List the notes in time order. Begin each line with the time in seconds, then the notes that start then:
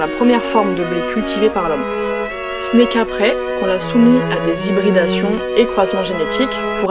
0.00 A#3 D#4 F#4 C#5
0.40 C#4
0.78 B3 D#5
1.17 A#3 C#4
1.52 G#3 G#4 B4 E5
2.28 A#3 F#4 C#5
3.04 B3 B4 D#5
3.78 E3 G#4 C#5
4.57 F#3 F#4 A#4
5.35 B3 B4 D#5
5.68 A#3
6.10 G#3 G#4 E5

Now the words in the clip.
la première forme de blé cultivée par l'homme. Ce n'est qu'après qu'on l'a soumis à des hybridations et croisements génétiques pour